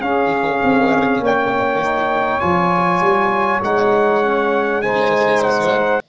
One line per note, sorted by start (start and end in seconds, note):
0.00 0.60 C#4
0.00 1.82 C#4
0.00 1.21 G#4
0.00 1.21 F5
0.62 1.19 C4
1.19 2.39 A#3
1.19 4.81 C#5
1.26 2.40 G5
1.83 2.40 D#4
2.40 3.00 F3
2.40 3.60 F4
2.40 3.60 G#5
3.00 3.60 G3
3.63 6.00 G#3
3.63 4.22 D#4
3.63 4.82 F#5
4.22 4.83 C#4
4.82 6.00 D#4
4.82 6.00 C5
4.82 5.42 G#5
5.42 6.00 F#5